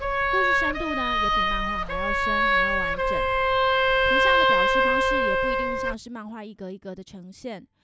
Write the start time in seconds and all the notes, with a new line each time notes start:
0.00 C#5
0.74 D#5
1.88 C#5
2.97 C5